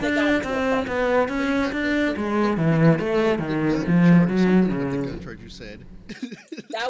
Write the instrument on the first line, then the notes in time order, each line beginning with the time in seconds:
cello
0.00 D4
0.43 C4
0.87 B3
1.28 C#4
1.72 D4
2.16 G#3
2.57 E3
2.99 A3
3.38 D#3
3.87 F3
4.27 F#3
4.69 C#3